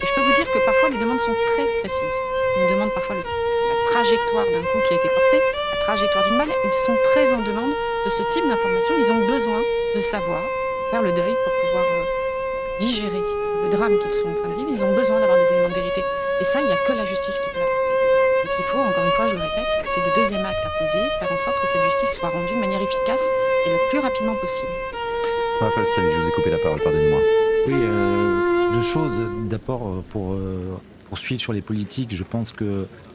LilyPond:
\new Staff \with { instrumentName = "violin" } { \time 4/4 \tempo 4 = 65 cis''8 c''8 ais'4 c''4. ais'8~ | ais'4 c''4 d''4 c''4 | ais'2. c''4~ | c''2 gis'2 |
c''4 cis''2 c''4 | cis''4 dis''8 cis''8 dis''4 cis''4 | c''2. ais'4~ | ais'4 a'4 f'2 | }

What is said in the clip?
Et je peux vous dire que parfois, les demandes sont très précises. Ils nous demandent parfois la trajectoire d'un coup qui a été porté, la trajectoire d'une balle. Ils sont très en demande de ce type d'informations. Ils ont besoin de savoir, faire le deuil pour pouvoir euh, digérer le drame qu'ils sont en train de vivre, ils ont besoin d'avoir des éléments de vérité. Et ça, il n'y a que la justice qui peut l'apporter. Donc il faut, encore une fois, je le répète, c'est le deuxième acte à poser, faire en sorte que cette justice soit rendue de manière efficace et le plus rapidement possible. Raphaël Stavi, je vous ai coupé la parole, pardonnez-moi. Oui, euh, deux choses. D'abord, euh, pour euh, poursuivre sur les politiques, je pense que